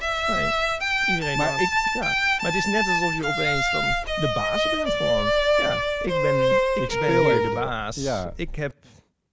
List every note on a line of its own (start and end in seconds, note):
0.00 0.80 E5
0.80 1.20 G5
1.21 2.02 A5
2.02 2.39 G5
2.39 3.20 A5
3.23 4.04 F5
4.06 4.85 D#5
4.85 6.07 D5
6.07 6.88 C5
6.88 7.70 A#4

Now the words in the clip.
Nee. Iedereen Maar dacht, ik- ja. Maar het is net alsof je opeens van de baas bent gewoon. Ja, ik ben, ik Ik ben hier de de ba- baas. Ja. Ik heb